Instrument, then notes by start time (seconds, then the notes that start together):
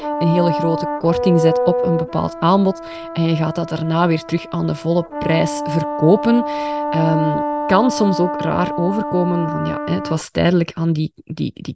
trombone
0.00 D4
1.07 B3
2.07 E4
5.10 D4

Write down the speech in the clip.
een hele grote korting zet op een bepaald aanbod en je gaat dat daarna weer terug aan de volle prijs verkopen, um, kan soms ook raar overkomen van ja, het was tijdelijk aan die, die, die